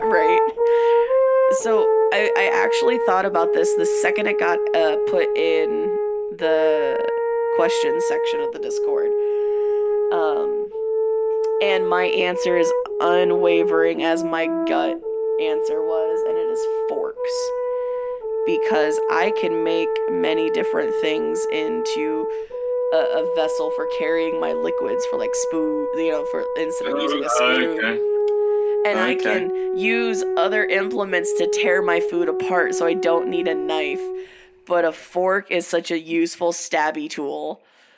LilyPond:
\new Staff \with { instrumentName = "horn" } { \time 4/4 \tempo 4 = 56 a'8 ais'8 c''8 a'8 ais'4 gis'4~ | gis'2 ais'2 | gis'2 a'4. b'8 | gis'4 e'4 a'2 |
b'4 a'2.~ | a'4 b'2.~ | b'4. a'8 gis'4 fis'4~ | fis'4 gis'4 fis'2 | }